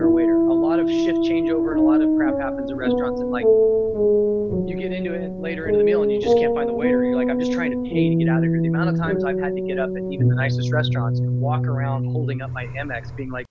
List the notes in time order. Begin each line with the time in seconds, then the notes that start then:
0.00 E4
1.71 D#4
2.24 C#4
2.85 B3
3.40 A3
3.94 G#3
4.51 F#3
5.66 G#3
6.25 A#3
6.81 B3
7.90 E3
9.07 F#3
10.18 B2